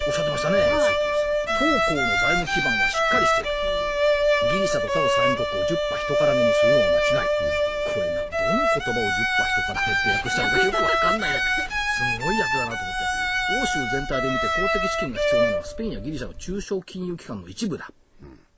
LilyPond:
\new Staff \with { instrumentName = "violin" } { \time 4/4 \tempo 4 = 123 d''2. e''4 | f''4 g''4 e''4 d''4~ | d''2 cis''4 d''4~ | d''1~ |
d''4 e''4 fis''2 | g''4 fis''4 e''4 fis''4 | gis''4 a''4 fis''2~ | fis''4 e''2 d''4 | }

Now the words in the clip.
おっしゃってましたね。はいやってました。当行の財務基盤はしっかりしている。ギリシャと他の債務国を10波人からげにするのは間違い。これな、どの言葉を10波人からげって訳したのかよくわかんないよ。すごい訳だなと思って。欧州全体で見て公的資金が必要なのはスペインやギリシャの中小金融機関の一部だ。